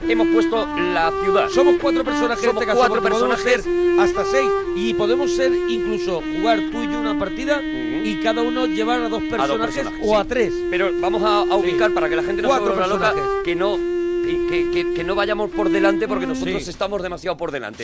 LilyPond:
\new Staff \with { instrumentName = "viola" } { \time 4/4 \tempo 4 = 116 e'4 d'4 g'4 f'8 e'8 | d'8 g'2~ g'8 f'4 | g'4 f'2. | dis'4 d'4 dis'2~ |
dis'1 | f'1~ | f'4 g'4 f'2~ | f'2 e'4 c'4 | }